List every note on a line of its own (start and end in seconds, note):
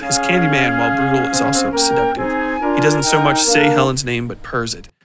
0.00 1.29 C#3
0.00 2.14 C#4
0.00 1.71 G#4
0.00 1.72 F5
1.31 1.40 C4
1.40 1.51 C#4
1.53 1.72 C4
1.71 2.15 A#3
1.71 2.14 A#4
1.71 2.16 G5
2.16 2.59 C4
2.16 2.60 D#4
2.16 2.60 G#4
2.16 3.01 G#5
2.60 3.03 D4
2.60 3.03 F4
2.60 3.89 A#4
3.02 3.44 D#4
3.02 3.47 D#4
3.02 3.45 G5
3.44 3.87 A#3
3.44 3.90 D4
3.44 3.90 F5